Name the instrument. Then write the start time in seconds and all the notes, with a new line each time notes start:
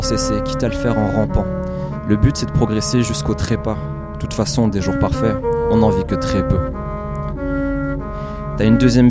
bassoon
0.00 C4
0.64 C#4
1.28 F#3
1.89 G#3
4.78 C#4
5.12 C4
5.41 A#3
6.08 C4
6.72 G#3
7.34 C#4
7.98 G#3
8.61 C#4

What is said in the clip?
cesser, quitte à le faire en rampant. Le but c'est de progresser jusqu'au trépas. De toute façon, des jours parfaits, on n'en vit que très peu. T'as une deuxième